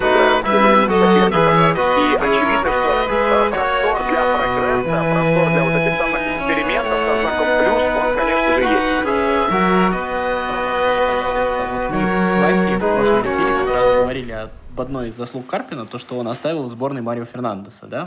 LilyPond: <<
  \new Staff \with { instrumentName = "oboe" } { \time 4/4 \tempo 4 = 136 b'4 e''4 dis''4 e''4 | dis''4 cis''4 dis''4 e''4 | cis''4 dis''2 gis''4~ | gis''2.~ gis''8 fis''8~ |
fis''2~ fis''8 gis''4 fis''8~ | fis''8 e''2 dis''4.~ | dis''2. cis''4~ | cis''4 b'4 cis''4 dis''4 | }
  \new Staff \with { instrumentName = "violin" } { \time 4/4 fis'4 b'4 a'4 b'8 cis''8 | b'4 gis'8 ais'8 b'2 | cis''4 b'2.~ | b'2~ b'8 cis''4.~ |
cis''8 b'2.~ b'8~ | b'4. ais'4 b'4.~ | b'2. ais'4~ | ais'4 gis'4 fis'2 | }
  \new Staff \with { instrumentName = "trombone" } { \time 4/4 dis'4 e'4 fis'4 gis'4 | fis'4 e'4 fis'4 gis'4 | fis'2. e'4~ | e'1~ |
e'8 dis'2 e'4 fis'8~ | fis'8 gis'4 fis'2~ fis'8~ | fis'1~ | fis'4 dis'8 e'8 cis'4 b4 | }
  \new Staff \with { instrumentName = "cello" } { \time 4/4 a4 g4 fis4 e4 | b4 cis'4 b8 a8 gis4 | ais4 b4 b,4 e4~ | e4. e'8 dis'8 cis'8 b8 a8~ |
a8 b2 e'4 dis'8~ | dis'8 cis'4 fis4 b4.~ | b2. fis4~ | fis4 gis4 ais4 b4 | }
>>